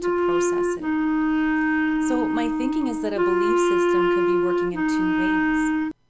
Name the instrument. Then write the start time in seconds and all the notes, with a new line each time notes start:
clarinet
0.00 F4
0.79 D#4
3.15 F4
4.73 D#4